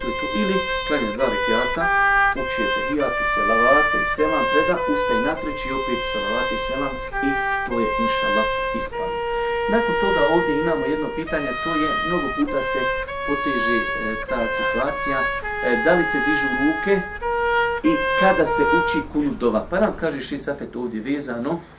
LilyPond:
\new Staff \with { instrumentName = "oboe" } { \time 4/4 \tempo 4 = 101 c''2 b'4 g'4 | c''4 d''2 c''4 | b'4 c''2. | g'4 c''2 ais'4~ |
ais'2. dis''4~ | dis''4 c''4 cis''2 | c''4 cis''4 gis'2~ | gis'4 ais'4 c''4 ais'4 | }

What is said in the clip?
to je to, ili klanja dva rekiata, uči tehijatu, selavate i selam, preda, ustaj na treći i opet selavate i selam i to je inšallah ispravno. Nakon toga ovdje imamo jedno pitanje, to je mnogo puta se poteže e, ta situacija, e, da li se dižu ruke i kada se uči kunu dova. Pa nam kaže Šisafet ovdje vezano.